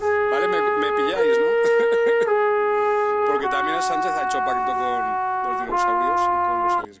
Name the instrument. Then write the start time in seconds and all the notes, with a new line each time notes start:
trombone
0.00 G#4
1.15 A#4
2.26 G#4
3.42 F#4
5.71 F4